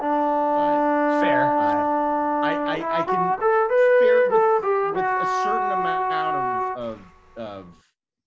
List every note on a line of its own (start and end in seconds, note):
0.00 2.78 D4
2.79 3.07 E4
3.07 3.38 F#4
3.40 3.69 A4
3.69 4.30 B4
4.30 4.61 A4
4.62 4.93 G4
4.95 6.80 F#4